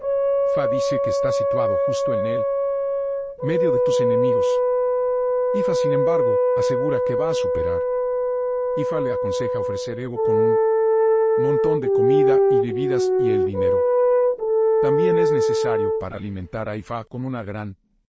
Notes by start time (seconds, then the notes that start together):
0.00 C#5
3.38 B4
10.14 A4
11.82 G4
12.67 F#4
13.53 B4
14.38 A4